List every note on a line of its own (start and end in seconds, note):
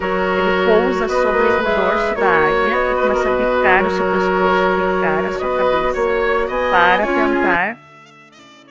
0.00 1.06 F#3
0.00 1.61 F#4
0.00 1.07 A#4
0.00 1.08 C#5
1.08 1.32 B3
1.08 2.16 B4
1.08 1.62 D#5
1.32 1.59 A#3
1.62 2.15 G#3
1.62 2.16 G#4
1.62 2.15 E5
2.15 2.69 A#3
2.15 7.03 F#4
2.15 2.69 C#5
2.15 2.95 C#5
2.70 3.24 B3
2.70 3.78 D#5
2.95 3.09 B4
3.12 3.25 A#4
3.25 3.78 B2
3.25 3.77 B4
3.77 5.40 F#3
3.77 5.40 A#4
3.77 5.39 C#5
5.39 5.95 B3
5.39 5.93 B4
5.39 5.93 D#5
5.93 6.49 A#3
5.93 6.47 C#5
5.93 6.48 C#5
6.47 7.02 B3
6.47 7.01 D#5
6.47 7.56 G#5
7.01 7.56 C#4
7.01 7.56 F4
7.01 7.28 C#5
7.31 7.56 G#4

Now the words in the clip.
ele pousa sobre o dorso da águia e começa a bicar o seu pescoço, bicar a sua cabeça para tentar